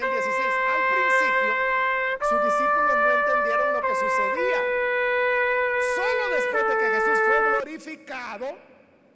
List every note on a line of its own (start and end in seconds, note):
0.01 2.19 C5
2.21 3.82 D5
3.82 4.36 C5
4.36 6.53 B4
6.53 7.60 A4